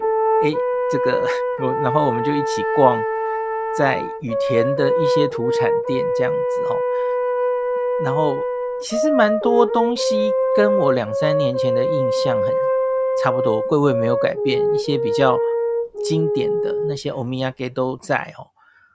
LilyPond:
\new Staff \with { instrumentName = "horn" } { \time 4/4 \tempo 4 = 113 a'4 b'2 a'4~ | a'1 | cis''4 b'4 ais'4 b'4~ | b'1~ |
b'8. dis''4 gis'8 ais'8 c''4~ c''16~ | c''8. cis''4 c''2~ c''16~ | c''2 cis''4 gis'4 | ais'2 gis'2 | }